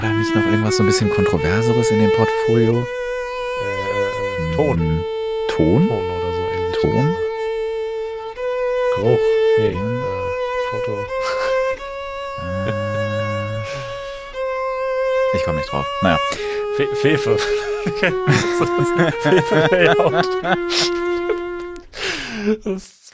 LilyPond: \new Staff \with { instrumentName = "violin" } { \time 4/4 \tempo 4 = 88 e'4 fis'8 gis'8 a'2 | b'2. a'4~ | a'1~ | a'16 b'4 a'4 b'4.~ b'16~ |
b'16 c''4 cis''2~ cis''8.~ | cis''4 c''2 cis''4 | gis'2~ gis'8 fis'8 f'4 | ais'4 gis'8 fis'8 f'2 | }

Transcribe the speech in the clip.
da nicht noch irgendwas so ein bisschen kontroverseres in dem Portfolio? Äh, äh, äh, Ton. Hm, Ton? Ton oder so ähnlich. Ton? Geruch. Nee, äh, Foto. Ah. Ich komme nicht drauf. Naja. Fe Fefe. Fefe-Layout. das,